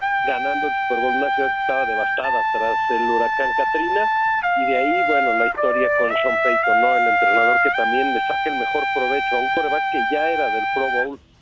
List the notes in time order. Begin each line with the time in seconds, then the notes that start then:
0.00 G5
2.22 A5
4.42 F5
5.56 D5
6.10 E5
6.63 F5
7.73 G5